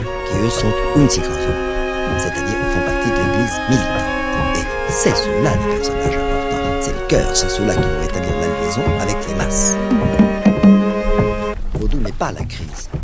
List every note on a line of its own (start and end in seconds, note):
0.00 1.16 A#3
0.00 2.31 F#4
0.00 1.17 C#5
0.00 1.17 A#5
1.16 2.32 C4
1.16 2.32 D#5
1.16 5.78 G#5
2.32 3.48 C#4
2.32 3.48 F4
2.32 3.50 C#5
3.49 4.64 C4
3.49 4.64 D#4
3.49 4.06 D#5
4.06 4.63 C#5
4.63 5.23 A#3
4.63 6.94 G#4
4.63 5.79 C5
5.23 5.77 G#3
5.77 6.93 C#4
5.77 10.40 C#5
5.77 6.93 F5
6.93 8.08 A#3
6.93 8.09 F#4
6.93 8.09 F#5
8.09 9.25 G#3
8.09 9.21 G#4
8.09 9.26 F5
9.21 10.42 G3
9.21 10.37 A#4
9.21 11.54 D#5
10.40 11.54 G#3
10.40 11.54 G#4
10.40 11.54 C5